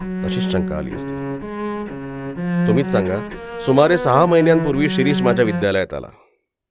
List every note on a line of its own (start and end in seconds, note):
0.00 0.91 F#3
0.94 1.40 C#3
1.40 1.88 G#3
1.89 2.36 C#3
2.36 2.82 F3
2.82 3.06 F#3
3.07 3.31 G#3
3.33 3.79 A#3
3.79 4.25 B3
4.25 4.72 E3
4.72 5.43 F#3
5.43 5.64 F3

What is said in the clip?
तशीच शंका आली असती. तुम्हीच सांगा सुमारे सहा महिन्यांपूर्वी शिरीष माझ्या विद्यालयात आला.